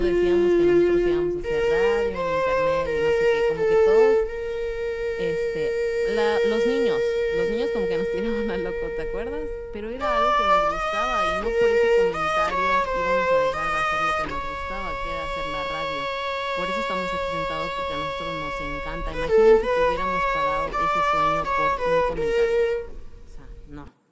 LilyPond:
\new Staff \with { instrumentName = "viola" } { \time 4/4 \tempo 4 = 84 f'2 ais'4 c''4 | ais'4 a'4 ais'2~ | ais'1~ | ais'2 d''4 dis''4 |
ais'4 dis''8 cis''8 c''4 dis''4 | cis''1~ | cis''2~ cis''8. b'16 a'8 b'8 | cis''4 d''4 cis''8 b'8 ais'4 | }